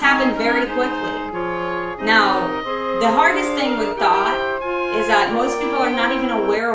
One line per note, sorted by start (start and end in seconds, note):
0.00 1.32 G#3
0.00 0.33 C4
0.00 0.65 D#4
0.00 0.33 G#4
0.33 0.66 C#4
0.33 0.66 A#4
0.65 1.31 D#4
0.65 2.30 G#4
0.65 1.32 C5
1.31 1.96 F3
1.31 1.97 F4
1.31 1.97 C#5
1.96 2.62 C3
1.96 2.63 D#4
1.96 3.28 D#5
2.31 2.63 A#4
2.63 3.29 C4
2.63 3.64 G#4
2.63 3.61 C5
3.28 3.95 D4
3.28 3.94 F5
3.61 4.27 A#4
3.61 3.78 A#4
3.78 3.95 G#4
3.95 4.61 E4
3.95 4.61 G4
3.95 4.60 G5
4.29 5.28 C5
4.60 5.27 F4
4.60 5.58 F4
4.60 5.26 G#5
5.26 5.95 A#3
5.26 5.90 D5
5.26 6.58 G5
5.58 5.75 E4
5.78 5.95 D4
5.90 6.58 C4
5.90 6.23 C5
5.97 6.58 E4
6.27 6.58 A#4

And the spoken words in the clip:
happen very quickly. Now, the hardest thing with thought is that most people are not even aware